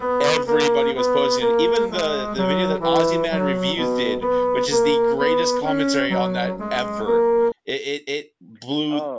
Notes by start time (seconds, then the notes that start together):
0.00 B3
0.46 A#3
0.95 B3
1.40 A#3
1.90 G#3
2.36 F#3
2.79 E3
3.30 F#3
3.75 B2
4.20 B3
4.70 A#3
5.16 B3
5.62 C#4
6.09 F#3
6.58 G#3
7.05 A#3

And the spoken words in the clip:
everybody was posting it. Even the the video that Aussie Man reviews did, which is the greatest commentary on that ever. It it, it blew Oh.